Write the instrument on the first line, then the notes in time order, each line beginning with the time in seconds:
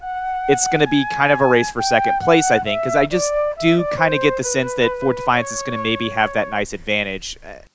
flute
0.00 F#5
0.84 G#5
1.77 G5
2.19 F#5
2.64 E5
3.10 D5
3.56 E5
3.77 D5
3.97 C5
4.42 B4
5.32 C#5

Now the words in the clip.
it's going to be kind of a race for second place. I think because I just do kind of get the sense that Fort Defiance is going to maybe have that nice advantage.